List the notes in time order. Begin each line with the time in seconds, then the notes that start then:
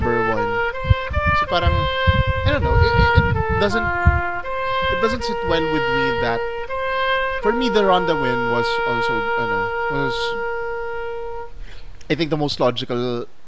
0.00 A4
0.35 A#4
0.73 C5
1.12 D5
1.46 C5
2.61 A#4
3.34 A4
3.69 F4
4.43 C5
5.19 A#4
6.68 C5
7.42 A#4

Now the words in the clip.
number one. So parang I don't know, it, it, doesn't it doesn't sit well with me that for me the Ronda win was also ano was I think the most logical